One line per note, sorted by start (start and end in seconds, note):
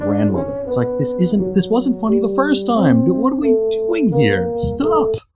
0.00 0.32 D4
0.34 0.66 C#4
0.66 1.35 B3
1.38 2.07 F#3
2.07 2.75 G3
2.75 3.42 C4
3.42 4.11 A3
4.12 4.81 A#3
4.82 5.16 A3